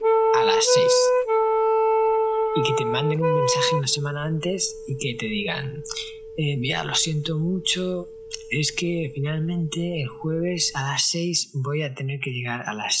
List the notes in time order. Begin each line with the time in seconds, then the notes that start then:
0.00 A4
0.64 B4
1.25 A4
3.19 B4
3.82 A4